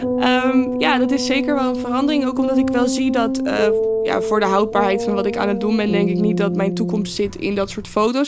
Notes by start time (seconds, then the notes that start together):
0.00 B3
2.35 C4
3.54 A3
4.72 A#3
5.88 F3